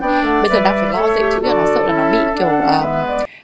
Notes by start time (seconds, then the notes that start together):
0.00 B3 D4 D5 G5
0.21 A3 F#5
0.47 G3 B4 E5
0.93 A3 A4 C#5
1.17 G4
1.41 D3 F#4 A4 D5
1.83 C#4 E4 E5
2.33 D4 F#5
2.57 C#4
2.77 G#3 B3 B4 E5
3.07 D5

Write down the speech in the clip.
bây giờ đang phải lo dạy chữ cho nó sợ là nó bị kiểu um,